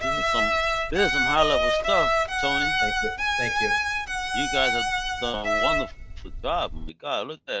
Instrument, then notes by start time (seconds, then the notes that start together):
violin
0.00 E5
0.94 F#5
1.36 D#5
1.84 E5
2.27 F#5
3.17 G#5
4.06 F#5
5.44 E5